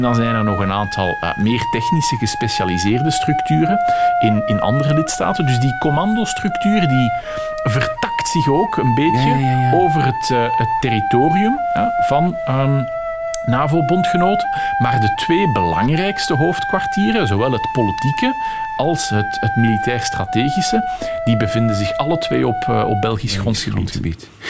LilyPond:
\new Staff \with { instrumentName = "flute" } { \time 4/4 \tempo 4 = 83 dis''4 gis''4 ais''4 gis''4 | fis''4 f''4 dis''4 fis''4~ | fis''4 f''4 dis''4 ais''4 | a''4 g''4 a''4 g''4 |
f''4 e''2 f''4 | g''4 a''4 g''2 | a''2 g''2 | fis''4 e''2 fis''4 | }